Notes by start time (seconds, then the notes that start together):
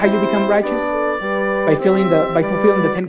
0.00 C4 E4 G4 C5
0.62 B3 D4 D5
0.90 A4
1.19 G3 G4 B4
1.77 C4 C5 E5
2.38 G3 B4 D5
2.70 F#4